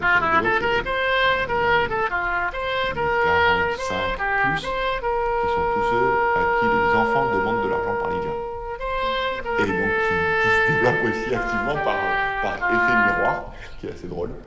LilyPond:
\new Staff \with { instrumentName = "oboe" } { \time 4/4 \tempo 4 = 143 f'8 e'8 a'8 ais'8 c''4. ais'8~ | ais'8 a'8 f'4 c''4 ais'4~ | ais'4 c''4 g'4 c''4 | ais'1~ |
ais'1~ | ais'4 c''4. ais'8 a'4~ | a'2. f'4 | g'2 f'2 | }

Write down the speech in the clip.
assez rigolo, qui est les, euh, on va dire les, les 45 plus, qui sont tous ceux à qui les enfants demandent de l'argent par Lydia. Et donc qui, qui se développent aussi activement par, par effet miroir, qui est assez drôle.